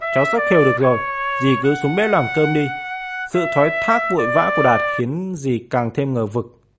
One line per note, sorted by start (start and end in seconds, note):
0.00 0.37 E5
0.37 0.79 D5
0.81 1.63 C#5
1.63 3.31 F#5
3.33 4.17 E5
4.17 5.00 D5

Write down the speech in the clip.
Cháu sắp khều được rồi. Dì cứ xuống bếp làm cơm đi. Sự thoái thác vội vã của Đạt khiến dì càng thêm ngờ vực.